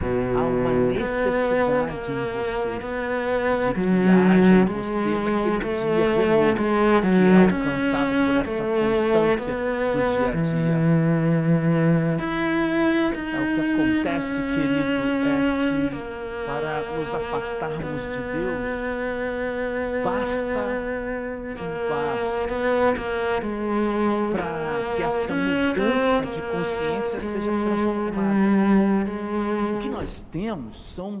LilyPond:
\new Staff \with { instrumentName = "cello" } { \time 4/4 \tempo 4 = 64 b,4 b4 ais4 b4 | fis4 gis4 a4 gis8 fis8 | cis'4 a4 b4 e4~ | e4 e'4 dis'4 cis'4~ |
cis'4 ais2 b4~ | b2. ais4 | b8 ais8 gis4 ais4 cis'8 c'8 | ais4 gis4 g4 gis4 | }